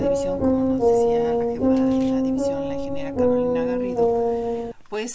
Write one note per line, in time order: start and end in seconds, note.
0.00 0.39 C#4
0.40 0.79 C4
0.79 1.58 A#3
1.60 2.36 C4
2.36 3.15 C#4
3.16 3.95 B3
3.95 4.72 A#3